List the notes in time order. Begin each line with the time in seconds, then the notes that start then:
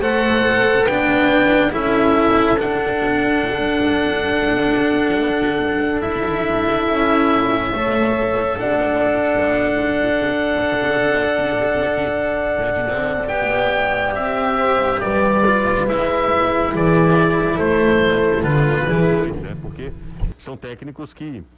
0.00 A3 A4 C5 F#5
0.84 B3 D4 B4 G5
1.71 C#4 E4 A4 E5
2.58 D4 F#5
6.01 E4 E5
6.89 C#4
7.72 A3 A4 C#5
8.57 D4 D5 F#5
12.86 C4
13.27 B3 G4 G5
14.13 C4 E5
14.57 C5
15.00 G3 B4 D5
15.46 F4
15.87 G#3 E4 E5
16.72 E3 G#4 D5
17.55 A3 A4 C5
18.42 D3 F4 B4
18.86 E3 E4 G#4